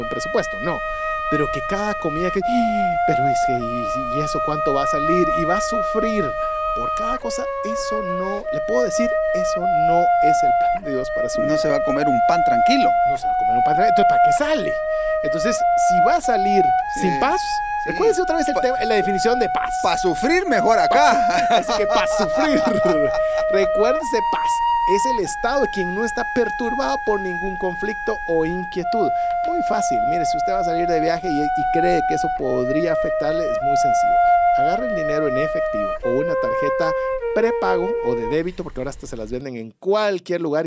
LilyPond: \new Staff \with { instrumentName = "flute" } { \time 4/4 \tempo 4 = 50 dis''2 f''4 dis''4~ | dis''2 cis''4 dis''4 | f''4 dis''4 f''4 fis''8 f''8 | dis''4 f''8 fis''8 gis''4 fis''4~ |
fis''4 f''4 dis''2 | ais''4 gis''2. | f''2 fis''4 dis''4 | f''4 dis''4 c''4 ais'4 | }